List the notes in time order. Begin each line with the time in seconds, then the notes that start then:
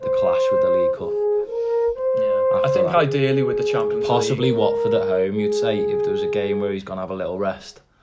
0.00 C5
0.97 G#4
1.47 A#4
1.95 C5
2.94 G#4
4.38 A#4
5.32 G#4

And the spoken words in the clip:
the clash with the League Cup. Yeah, I think that. ideally with the Champions Possibly League, Watford at home, you'd say if there was a game where he's gonna have a little rest.